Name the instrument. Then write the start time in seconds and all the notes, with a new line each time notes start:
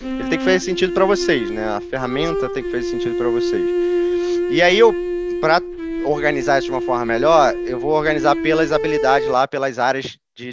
viola
0.01 C4
0.62 F4
1.96 G4
2.60 F4
5.78 E4
6.12 F4
8.05 E4
8.69 A4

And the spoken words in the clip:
ele tem que fazer sentido para vocês, né? A ferramenta tem que fazer sentido para vocês. E aí eu, para organizar isso de uma forma melhor, eu vou organizar pelas habilidades lá, pelas áreas de,